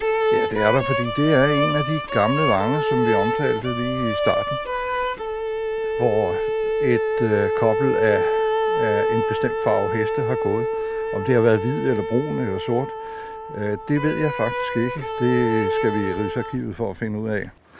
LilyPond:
\new Staff \with { instrumentName = "violin" } { \time 4/4 \tempo 4 = 116 a'4 b'8 cis''8 d''2 | cis''4 a'2 d''4~ | d''4 b'4 a'2~ | a'1~ |
a'1~ | a'1~ | a'2. b'4~ | b'4 a'2. | }